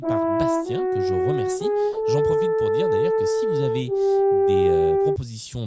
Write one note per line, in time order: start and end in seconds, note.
0.02 0.65 E4
0.65 1.60 F#4
1.60 1.92 G#4
1.93 3.87 A4
3.87 5.16 G4